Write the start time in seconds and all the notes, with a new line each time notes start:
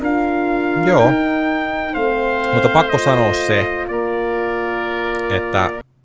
0.00 D4 F4 A#4 F5
0.99 D#4 G5
1.92 A3 C4 C5 F5
2.88 F4 D#5
3.87 A#3 A#4 D5